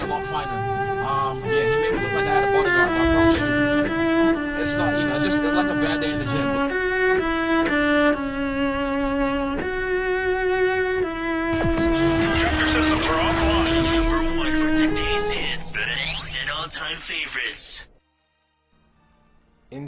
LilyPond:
\new Staff \with { instrumentName = "cello" } { \time 4/4 \tempo 4 = 125 g'2. a'4 | g'4. f'8 e'4 d'4 | e'4 d'2.~ | d'4 cis'4 fis'4 e'4 |
d'4 cis'2. | fis'2. e'4~ | e'2 dis'4 e'4~ | e'2 dis'4 gis'4 | }